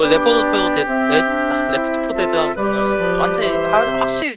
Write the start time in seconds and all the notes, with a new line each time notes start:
0.00 B3 D4 G4 D5
0.86 C4 E5
1.26 D4
1.71 E4
2.12 F4 A4
2.55 G3 G4 B4 D5
2.98 F3
3.39 E3 C5 E5
3.83 C3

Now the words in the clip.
Left 4 Dead 레, Left 4 Dead하고는 완전히 하- 확실히